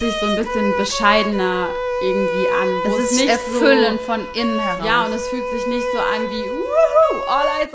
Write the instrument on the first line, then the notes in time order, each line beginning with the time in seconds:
violin
0.00 D#5
0.45 B4
0.90 C#5
1.32 B4
4.37 C#5
4.83 B4
7.02 C#5